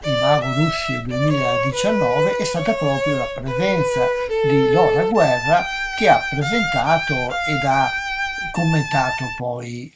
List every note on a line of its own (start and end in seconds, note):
0.03 0.41 D5
0.41 1.05 E5
1.10 1.30 D5
1.30 1.72 C#5
1.72 2.56 B4
2.56 3.42 C#5
3.46 4.29 B4
4.29 5.14 A4
5.15 5.56 A5
5.56 6.41 G5
6.41 6.84 F5
6.86 7.29 G5
7.30 7.70 F5
7.70 8.55 G5
8.55 9.40 A5